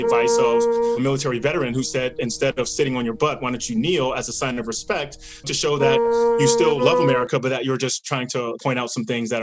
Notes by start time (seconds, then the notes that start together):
0.00 A#3
0.97 D#3
5.78 A#3
6.76 B3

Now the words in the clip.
advice of a military veteran who said, instead of sitting on your butt, why don't you kneel as a sign of respect to show that you still love America, but that you're just trying to point out some things that